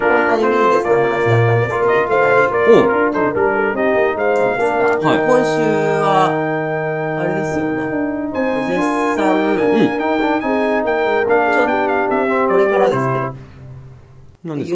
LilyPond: <<
  \new Staff \with { instrumentName = "trumpet" } { \time 4/4 \tempo 4 = 144 ais'4 c''4 d''2~ | d''8 dis''8 f''4 d''4 ais'8 c''8 | ais'4 dis''4 f''2 | g''1~ |
g''1 | gis''2 g''4 gis''4 | g''4 gis''4 g''4 f''4 | g''8 f''8 e''4 d''4 c''4 | }
  \new Staff \with { instrumentName = "horn" } { \time 4/4 f'1 | ais'4 c''4 ais'4. a'8 | ais'8 a'8 g'4 c''4 ais'4~ | ais'1~ |
ais'1 | c''4 ais'2.~ | ais'4 gis'4 ais'4. gis'8 | g'1 | }
  \new Staff \with { instrumentName = "trombone" } { \time 4/4 d'4 c'4 ais2 | f'2.~ f'8 dis'8 | d'4 dis'2 d'4 | dis'1~ |
dis'1~ | dis'4 f'4 dis'4 ais4 | dis'8 d'8 dis'2 d'4~ | d'4. c'4 b8 e'4 | }
  \new Staff \with { instrumentName = "tuba" } { \time 4/4 ais4 a4 ais4 ais,4 | ais4 a4 ais8 c'8 d'4 | g4 c'8 ais8 gis4 ais4 | dis1~ |
dis2 dis'4 d'4 | c'4 d'4 dis'4 d'4 | dis'4 c'4 ais8 gis8 ais4 | b4 c'4 g4 c4 | }
>>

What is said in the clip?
こんなにビジネスの話だったんですけどいきなり。ほなんですが、はい。今週はあれですよね。もう絶賛、ううん。ちょっこれからですけど。何ですか？